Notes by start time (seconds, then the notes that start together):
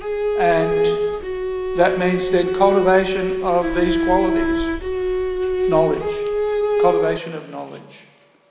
0.00 G#4
1.22 F#4
3.61 E4
4.81 F#4
6.00 G#4